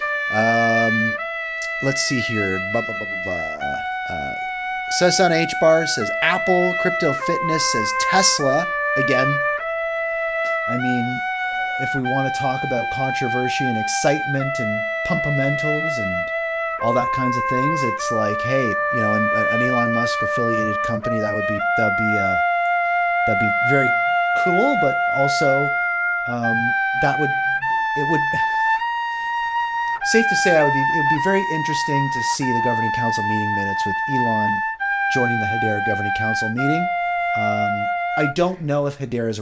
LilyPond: \new Staff \with { instrumentName = "trumpet" } { \time 4/4 \tempo 4 = 50 d''4 e''2 fis''4~ | fis''4 e''4 c''4 d''4 | e''4 fis''4 g''2 | e''2 c''4 d''4~ |
d''4. dis''8 f''2~ | f''2 g''4 a''4 | ais''4 g''8 a''8 ais''4 a''4~ | a''4 g''4. f''4. | }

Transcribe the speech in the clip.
Um, let's see here. Bah, bah, bah, uh, says on H bar says Apple, Crypto Fitness says Tesla. Again, I mean, if we want to talk about controversy and excitement and pumpamentals and all that kinds of things. It's like, hey, you know, an, an Elon Musk affiliated company that would be that would be uh, that'd be very cool, but also um, that would it would safe to say I would be it would be very interesting to see the governing council meeting minutes with Elon joining the Hedera governing council meeting. Um, I don't know if Hedera is